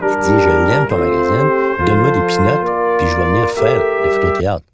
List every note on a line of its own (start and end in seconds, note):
0.00 0.89 G3
0.00 0.88 D4
0.00 0.89 G4
0.00 0.89 A#4
0.89 1.77 A3
0.89 1.78 C4
0.89 1.33 F4
0.89 2.65 C5
1.33 1.78 G4
1.78 2.60 F3
1.78 3.55 F4
1.78 2.67 A4
2.60 3.49 A#3
2.60 3.54 D5
2.68 4.40 A#4
3.55 3.99 A3
3.55 4.40 G4
3.55 4.40 E5
3.99 4.40 G3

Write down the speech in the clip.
Il dit, je l'aime ton magazine, donne-moi des pinottes, puis je vais venir faire le photothéâtre.